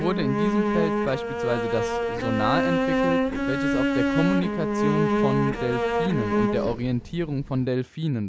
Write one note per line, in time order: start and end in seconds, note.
0.00 1.08 G#3
1.08 2.19 A#3
2.20 3.31 C4
3.35 4.42 C#4
4.42 5.54 G#3
5.54 6.10 A#3
6.10 6.66 G#3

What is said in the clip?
wurde in diesem Feld beispielsweise das Sonar entwickelt, welches auf der Kommunikation von Delfinen und der Orientierung von Delfinen